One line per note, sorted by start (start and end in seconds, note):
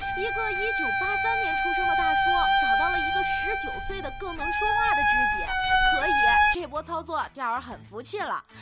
0.00 4.36 G5
4.39 5.47 G#5
5.47 6.01 F#5
6.01 6.55 G#5